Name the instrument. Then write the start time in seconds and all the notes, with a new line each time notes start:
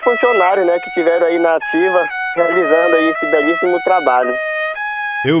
trumpet
0.01 E5
0.50 F#5
1.59 G#5
2.09 F#5
2.36 E5
2.62 D#5
3.15 E5
3.66 F#5
4.21 D#5
4.74 G#5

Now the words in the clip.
funcionários, né, que tiveram aí na ativa realizando aí esse belíssimo trabalho. Eu